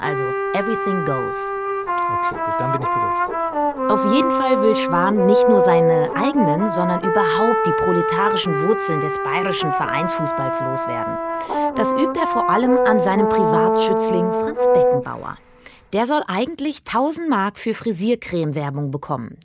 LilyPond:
\new Staff \with { instrumentName = "trombone" } { \time 4/4 \tempo 4 = 128 g'1 | f'4 e'4 f'4 e'8 d'8 | c'2. b4~ | b4 cis'8 d'8 e'4 a'4~ |
a'2 g'2~ | g'8 fis'8 e'2.~ | e'8 d'8 c'4 f'4 b4 | a2. b4 | }